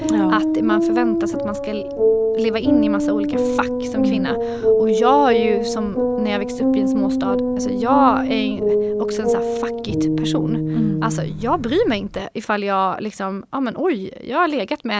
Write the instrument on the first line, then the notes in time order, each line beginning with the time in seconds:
tuba
0.00 D#4
0.65 E4
1.32 C#4
1.97 A3
2.65 D4
3.31 B3
3.95 C4
4.27 A#3
4.61 A3
5.27 A#3
5.94 B3
6.59 C4
7.25 B3
7.89 C4
8.59 G#3
9.22 A#3
9.88 D#3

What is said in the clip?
Ja. Att man förväntas att man ska leva in i massa olika fack som Mm. kvinna. Och jag har ju som när jag växte upp i en småstad, alltså jag är också en så här fackigt person. Mm. Alltså jag bryr mig inte ifall jag liksom, ja men oj, jag har legat med